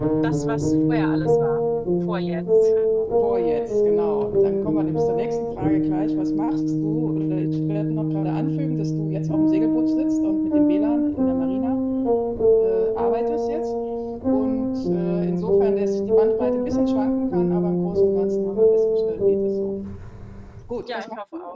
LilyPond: \new Staff \with { instrumentName = "tuba" } { \time 4/4 \tempo 4 = 97 dis8 d8 dis4 ais4 f4 | a4 ais4 gis4 g8 dis8 | ais4 dis2.~ | dis2. dis'4~ |
dis'4 d'4 c'4. ais8 | a4 ais2 c'4 | f4 g4 a8 b8 c'4 | f4 g4 a4 g4 | }